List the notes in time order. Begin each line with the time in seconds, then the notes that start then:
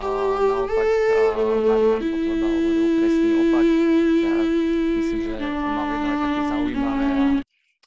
0.01 G4
0.68 A4
1.35 A3
2.00 E4
5.38 D4
6.74 C#4